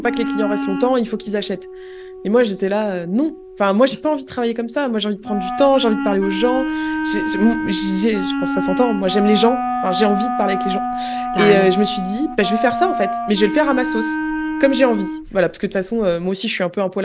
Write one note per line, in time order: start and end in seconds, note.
0.00 0.95 C#4
0.95 5.22 F#4
5.22 5.70 B3
5.70 6.18 C#4
6.18 8.09 D#4
8.10 9.04 C#4
9.04 12.37 B3
12.39 13.32 A#3
13.32 15.23 D#4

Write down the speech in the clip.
pas que les clients restent longtemps, il faut qu'ils achètent. Et moi, j'étais là, non, Enfin, moi, j'ai pas envie de travailler comme ça. Moi, j'ai envie de prendre du temps, j'ai envie de parler aux gens. je pense que ça s'entend. Moi, j'aime les gens. Enfin, j'ai envie de parler avec les gens. Et euh, je me suis dit, bah, je vais faire ça, en fait. Mais je vais le faire à ma sauce, comme j'ai envie. Voilà, parce que de toute façon, euh, moi aussi, je suis un peu un poil